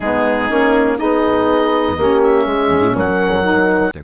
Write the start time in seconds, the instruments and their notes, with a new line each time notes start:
0.00 bassoon G#3, saxophone B3, horn D#4, oboe G#4
0.48 bassoon A#3, saxophone C#4
0.97 bassoon B3, saxophone D#4, horn G#4, oboe D#5
1.97 bassoon A#3, saxophone C#4, horn G4
2.22 oboe E5
2.45 bassoon G#3, horn G#4
2.95 bassoon F#3, horn A#4, oboe F#5
3.42 saxophone D#4